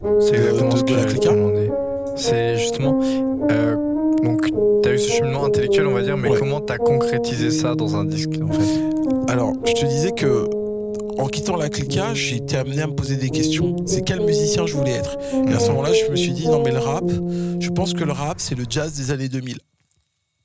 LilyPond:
\new Staff \with { instrumentName = "tuba" } { \time 4/4 \tempo 4 = 106 gis4 c'4 gis4 cis'4 | ais4 c'4 d'4 dis'4 | gis4 ais8 gis8 g4 gis4 | ais4 dis2 dis'4 |
c'4 ais4 gis2~ | gis4 cis2~ cis8 dis8 | f8 fis8 gis4 cis'4 c'8 ais8 | a8 f8 ais4 f2 | }